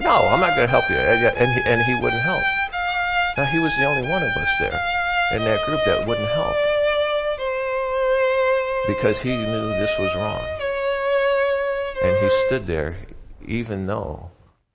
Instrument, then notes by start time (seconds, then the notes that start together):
violin
0.00 F5
0.66 G5
1.34 G#5
2.01 G5
2.72 F5
3.35 G#5
4.03 G5
4.70 F5
5.37 D#5
6.08 D5
7.38 C5
9.26 D#5
10.59 C#5
11.94 C5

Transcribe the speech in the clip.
No, I'm not going to help you. And he, and he wouldn't help. Now, he was the only one of us there in that group that wouldn't help because he knew this was wrong. And he stood there even though